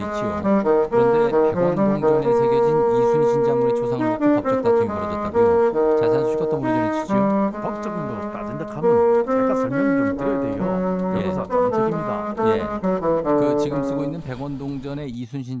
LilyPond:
\new Staff \with { instrumentName = "bassoon" } { \time 4/4 \tempo 4 = 136 gis4 g8 dis8 ais4 dis8 f8 | g8 dis8 ais2.~ | ais4 dis'8 d'8 c'8 ais8 gis4 | ais4 dis2 dis'4 |
g4 gis2. | ais4 c'4 cis'4 cis4 | fis2 b8 a8 gis4 | a8 gis8 fis8 e8 d4 cis4 | }